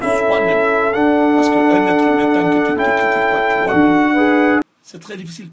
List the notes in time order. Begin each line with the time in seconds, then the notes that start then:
0.00 C#4 E4 A4 E5
0.93 D4 F#5
2.75 C#4 E4 G5
3.67 D4 F#4 F#5
4.13 G#4 B4